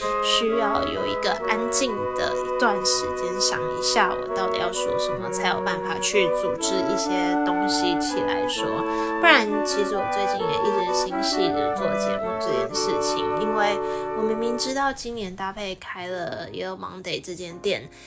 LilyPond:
<<
  \new Staff \with { instrumentName = "flute" } { \time 4/4 \tempo 4 = 130 dis''4 e''2. | dis''1~ | dis''4~ dis''16 e''4 d''4 cis''8.~ | cis''4~ cis''16 d''4 e''4 fis''8.~ |
fis''4. gis''4 a''4.~ | a''4. g''4 a''4. | g''8 fis''4 e''2 d''8~ | d''1 | }
  \new Staff \with { instrumentName = "saxophone" } { \time 4/4 c''4 cis''4 b'4 cis''4 | b'1~ | b'4~ b'16 cis''4 b'4 ais'8.~ | ais'4~ ais'16 b'4 a'4.~ a'16~ |
a'4. b'4 cis''4.~ | cis''8 d''2 cis''4 d''8 | e''4 d''4. cis''4 a'8~ | a'1 | }
  \new Staff \with { instrumentName = "clarinet" } { \time 4/4 gis'2. fis'4~ | fis'1~ | fis'1~ | fis'2~ fis'16 e'4 d'8.~ |
d'2~ d'8 e'4.~ | e'8 fis'4 b'4 a'8 g'8 fis'8 | e'8 fis'16 g'16 a'8 b'4 a'8 g'8 fis'8~ | fis'1 | }
  \new Staff \with { instrumentName = "bassoon" } { \time 4/4 gis4 cis'4 gis4 ais4 | b1~ | b4~ b16 ais4 b4 fis8.~ | fis4~ fis16 b4 cis'4 d'8.~ |
d'4. b4 a4.~ | a8 d'8 cis'8 b4 ais4 b8 | cis'8 d'4 g4 a4 d8~ | d1 | }
>>